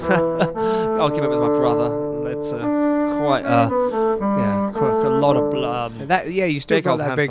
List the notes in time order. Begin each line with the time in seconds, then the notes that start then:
0.00 E3
0.53 A3
1.04 D3
2.59 D4
3.41 C#4
3.67 B3
3.90 A3
4.20 G3
4.73 A3
5.24 D3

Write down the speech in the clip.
Argument with my brother led to quite a, yeah, quite a lot of blood. Um, that yeah, you still got that big.